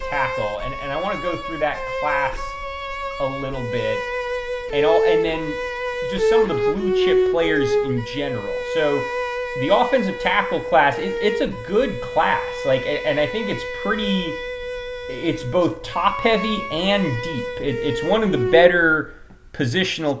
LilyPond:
\new Staff \with { instrumentName = "viola" } { \time 4/4 \tempo 4 = 102 c''4 cis''2 c''4 | cis''2 b'2 | a'4 b'4. a'8 gis'8 fis'8~ | fis'8 gis'4 b'2~ b'8~ |
b'2~ b'8 ais'4 b'8~ | b'1~ | b'2. cis''4~ | cis''8 b'4. ais'4 fis'4 | }